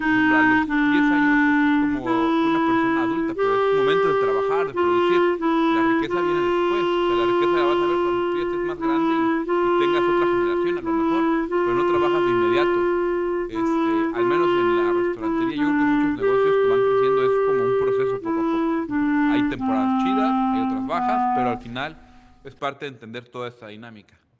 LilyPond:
\new Staff \with { instrumentName = "clarinet" } { \time 4/4 \tempo 4 = 89 dis'4 d'2 e'4~ | e'4 g'2 f'4 | e'4 f'2.~ | f'4 e'4 f'2 |
e'4 f'2. | e'4 f'4. e'8 d'4 | g'2. e'4 | d'4 c'2 b4 | }